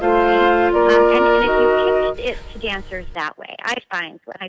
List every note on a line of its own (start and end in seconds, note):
0.00 0.71 A3
0.00 1.41 F4
0.00 0.71 C5
0.00 0.71 F5
0.71 1.41 A#3
0.71 2.15 A#4
0.71 1.42 D5
1.41 2.12 D#3
1.41 2.13 F#4
1.41 2.15 D#5